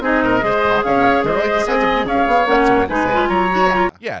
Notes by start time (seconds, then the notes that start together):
0.00 C4 D#4 G#4 D#5
0.24 A#4
0.40 G#3 G#4 C5
0.82 C#4 C#5 F5
1.23 G#3 C5 D#5
1.65 C4 D#5 G#5
2.06 C#4 C#5 F5
2.27 B3
2.45 A#3 C#4 F#5
2.87 G#3 D#4 B4 G#5
3.12 F4
3.28 F#3 C#5 A#5
3.50 F#4
3.72 F4